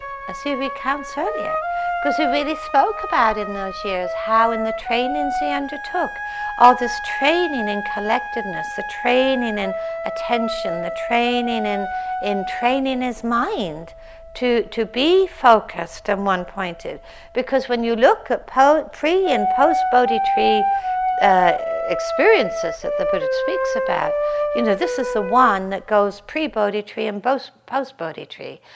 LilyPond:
\new Staff \with { instrumentName = "flute" } { \time 4/4 \tempo 4 = 75 cis''4. dis''8 f''4 dis''4~ | dis''4 e''4 fis''4 gis''4~ | gis''1 | e''2 fis''2 |
e''1~ | e''1 | fis''4 g''4 fis''4 e''4~ | e''8 d''8 c''4 d''4 b'4 | }